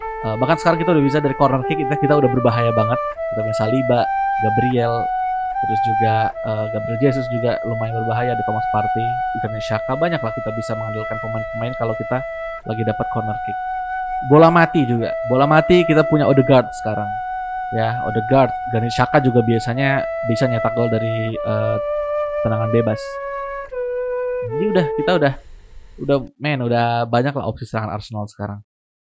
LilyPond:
\new Staff \with { instrumentName = "flute" } { \time 4/4 \tempo 4 = 76 a'2 g'4 d''4 | e''4 g''4 fis''4 g''4 | e''2 fis''2 | e''1 |
fis''2. e''4~ | e''4 fis''2.~ | fis''4 e''2 d''4~ | d''4 cis''4 b'4 a'4 | }